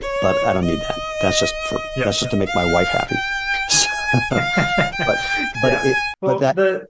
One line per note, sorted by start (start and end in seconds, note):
0.02 0.62 C#5
0.62 2.45 D#5
2.45 3.07 F5
3.08 3.69 G5
3.69 4.30 G#5
4.31 4.91 F5
4.91 5.53 G5
5.54 6.14 G#5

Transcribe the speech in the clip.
but I don't need that. That's just for, yep, that's just yep. to make my wife happy. So, but, but yeah. it, well, but that, the,